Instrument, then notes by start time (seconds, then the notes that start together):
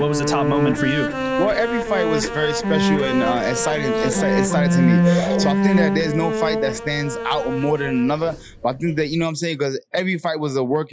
cello
0.00 D3
0.76 D4
1.11 C4
1.50 A#3
1.85 A3
2.25 A#3
2.62 G3
2.99 C4
3.37 A#3
3.75 A3
4.14 G3
4.49 F3
5.24 G3
6.01 A3
6.75 A#3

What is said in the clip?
What was the top moment for you? Well, every fight was very special and uh, exciting, exciting to me. So I think that there's no fight that stands out more than another. But I think that you know what I'm saying because every fight was a work